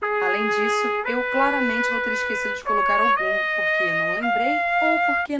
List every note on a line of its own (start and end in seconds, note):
0.01 1.04 G#4
1.04 2.62 B4
2.65 3.16 C#5
3.16 4.21 D#5
4.22 5.26 F5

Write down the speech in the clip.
Além disso, eu claramente vou ter esquecido de colocar algum, porque não lembrei ou porque